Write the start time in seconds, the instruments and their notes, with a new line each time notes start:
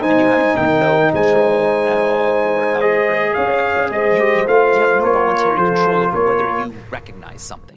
0.00 tuba D#4, trombone D#4, horn C5, trumpet G#5
0.56 tuba D#3, horn A#4, trumpet G5
1.12 tuba G#3, horn C5, trumpet G#5
2.80 trombone G#4, trumpet D#5
3.34 tuba C#4, horn C#5, trumpet F5
3.90 tuba G#3, horn C5, trumpet D#5
4.18 trombone G4
4.46 tuba A3, trombone F4, trumpet F5
5.03 tuba A#3, trumpet C#5
5.30 horn A#4
5.56 tuba F3, horn A4, trumpet C5
6.13 tuba A#3, horn A#4, trumpet C#5